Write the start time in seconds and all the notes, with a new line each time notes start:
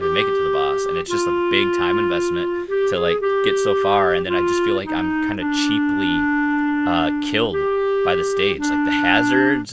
0.00 G4
1.07 F4
2.67 G4
2.94 G#4
3.20 G4
4.26 F4
4.83 D#4
5.38 D4
7.50 G4
8.57 D4